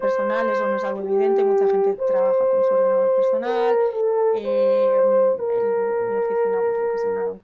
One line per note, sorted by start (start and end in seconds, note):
0.00 0.98 C5
0.99 1.97 G4
1.98 3.44 C5
3.44 3.92 A#4
3.92 4.41 A4
4.44 5.38 C5
5.38 7.35 A#4